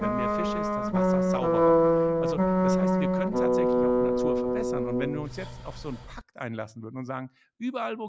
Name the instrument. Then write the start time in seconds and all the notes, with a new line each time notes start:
bassoon
0.00 G#3
0.92 F#3
1.40 E3
2.36 F#3
3.30 B2